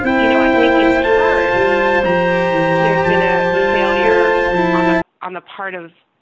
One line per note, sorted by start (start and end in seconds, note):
0.00 0.53 C4
0.00 1.03 E4
0.00 5.00 C5
0.00 1.03 G5
0.54 1.04 A#3
1.03 1.54 A3
1.03 2.03 F4
1.03 2.03 A5
1.54 2.04 G3
2.04 2.50 F3
2.04 3.53 G4
2.04 3.03 A#5
2.50 3.00 E3
3.03 3.52 F3
3.03 5.02 A5
3.52 4.01 G3
3.52 4.53 F4
4.01 4.51 A3
4.51 5.01 F3
4.51 5.02 E4